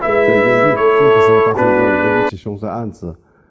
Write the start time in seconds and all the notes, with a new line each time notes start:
0.00 G#3 E4 B4 E5
0.76 A3 A4 C#5
1.54 B3 D4 F#4 B4
1.97 G#4